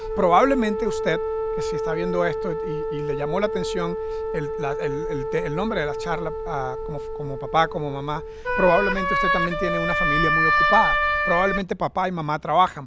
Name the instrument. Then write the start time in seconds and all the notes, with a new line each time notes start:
oboe
0.00 A4
8.44 B4
8.95 C#5
9.49 D5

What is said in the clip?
Probablemente usted si está viendo esto y, le llamó la atención el, nombre de la charla como, como papá, como mamá, probablemente usted también tiene una familia muy ocupada. Probablemente papá y mamá trabajan.